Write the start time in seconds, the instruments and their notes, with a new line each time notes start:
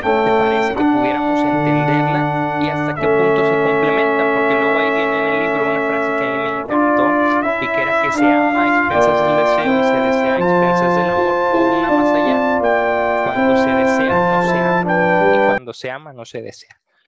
0.00 trombone A3, tuba C#4, horn A4, trumpet G5
0.76 tuba D4, trombone D4, trumpet F#5
1.50 tuba D3
2.95 tuba A3, trombone C#4, trumpet E5
6.68 tuba D4, trombone F4, trumpet D5
7.42 tuba C#4, trombone E4, trumpet E5
8.13 tuba D4, trombone D4, trumpet F5
8.54 trombone F4
8.90 tuba A#3, horn D5, trumpet G5
9.63 tuba C4, trombone E4, horn C5
10.36 tuba F3, trombone F4, trumpet A5
11.16 tuba F4
11.50 tuba E4
11.88 tuba D4, horn D5
12.24 tuba C4
12.60 tuba A#3, trumpet G5
13.34 tuba C4, trombone E4, horn C5
14.06 tuba F3, trombone F4, trumpet A5
14.46 trombone E4
14.83 trombone D4, horn B4, trumpet G5
15.19 tuba G3